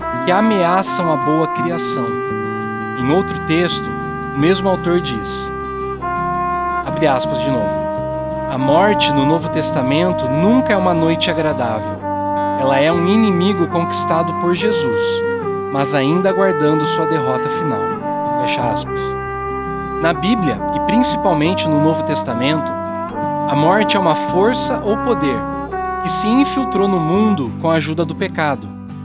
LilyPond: \new Staff \with { instrumentName = "trombone" } { \time 4/4 \tempo 4 = 70 e'4 f'4 g'2~ | g'2. f'4 | dis'2 d'4 dis'4~ | dis'2 d'4 g'4 |
f'4 ais'4 g'4 a'4~ | a'4 d'4 g'4. fis'8 | d'4 dis'4 e'4 d'4~ | d'4 cis'4 fis'2 | }